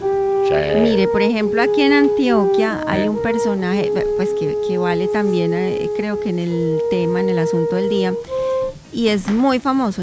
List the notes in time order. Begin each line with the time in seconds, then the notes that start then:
0.00 G4
0.65 G#4
0.90 A#4
1.38 G#4
2.24 G4
2.67 D#4
3.12 A#4
3.58 G#4
6.49 A#4
8.27 C5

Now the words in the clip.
Sí. Mire, por ejemplo, aquí en Antioquia hay un personaje, pues que, que vale también, eh, creo que en el tema, en el asunto del día, y es muy famoso.